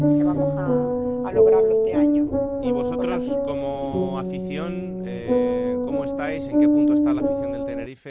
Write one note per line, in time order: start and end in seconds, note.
0.00 0.33 D4
0.35 0.66 C#4
0.66 1.31 B3
1.33 1.93 A3
1.93 2.26 D4
2.31 2.63 C#4
2.63 3.26 B3
3.26 3.92 C#4
3.92 5.22 F#3
5.27 5.89 B3
5.89 6.51 C#4
6.51 7.17 D4
7.20 7.85 C#4